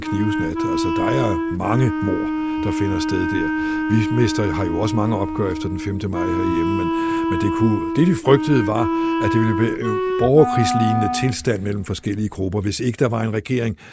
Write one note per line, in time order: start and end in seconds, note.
0.00 0.52 D#4
0.52 1.56 E4
1.59 6.12 D#4
6.12 8.20 E4
8.22 8.73 D#4
8.73 9.77 E4
9.79 10.31 F#4
10.32 11.36 B3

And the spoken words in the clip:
knivsnat. Altså, der er mange mor, der finder sted der. Vi mester har jo også mange opgør efter den 5. maj herhjemme, men, men det, kunne, det de frygtede var, at det ville blive borgerkrigslignende tilstand mellem forskellige grupper, hvis ikke der var en regering,